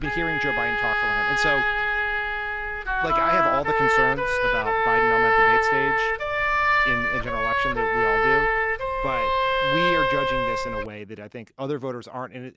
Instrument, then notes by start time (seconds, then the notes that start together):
oboe
0.03 G#4
2.85 F#4
3.08 E4
3.64 A4
4.16 B4
4.64 A4
6.19 D5
7.26 C#5
7.75 A4
8.79 C5